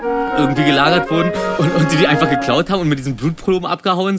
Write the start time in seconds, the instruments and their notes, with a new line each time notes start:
0.00 bassoon A#3, clarinet C#4, oboe A#4, flute F#5
0.29 bassoon C4, clarinet D#4
0.53 bassoon C#4, clarinet F4, oboe G#4, flute F5
0.79 clarinet F#4, oboe A#4
1.04 bassoon G#3, clarinet G#4, oboe C5, flute D#5
1.33 bassoon F#3, oboe A#4
1.58 bassoon F3, clarinet C#4, oboe G#4, flute C#5
2.09 bassoon D#3, flute F5
2.37 bassoon C#3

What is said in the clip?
irgendwie gelagert wurden und, und die die einfach geklaut haben und mit diesen Blutproben abgehauen